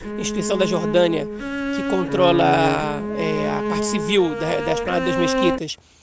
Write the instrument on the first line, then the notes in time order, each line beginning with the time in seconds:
cello
0.03 G#3
1.39 C#4
2.08 C#3
2.80 G#3
4.18 A#3
4.88 C4